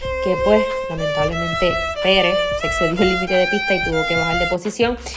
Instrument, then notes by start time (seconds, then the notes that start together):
violin
0.01 C5
0.98 D5
1.32 E5
1.95 D5
2.60 E5
2.96 F5
3.26 G5
3.91 F5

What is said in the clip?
que pues lamentablemente Pérez se excedió el límite de pista y tuvo que bajar de posición